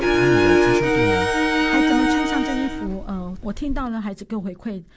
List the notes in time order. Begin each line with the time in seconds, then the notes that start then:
0.00 D4 F4 A#4 G#5
0.81 D#4 F#5